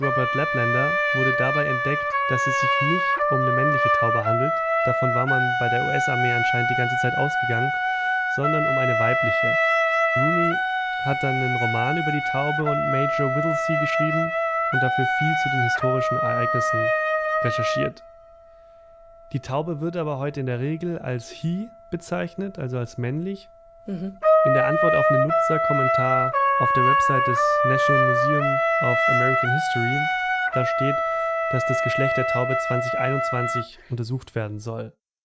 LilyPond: \new Staff \with { instrumentName = "trumpet" } { \time 4/4 \tempo 4 = 57 d''2 cis''4 d''4 | e''4 fis''2. | e''2 fis''2 | e''2 fis''4 dis''4~ |
dis''4 e''2.~ | e''2. dis''4 | e''4 cis''4 d''4 e''4 | fis''4 e''2. | }